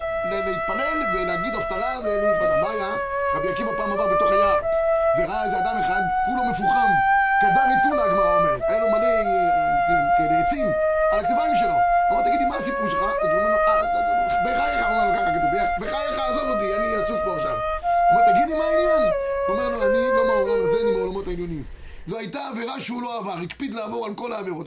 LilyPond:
\new Staff \with { instrumentName = "flute" } { \time 4/4 \tempo 4 = 91 e''2. dis''4 | cis''2 d''4 e''4 | fis''2 g''2 | d''4 e''4 f''2 |
dis''4 f''2 cis''4 | dis''4 f''2. | dis''2. f''4 | dis''4 cis''4 c''4 ais'4 | }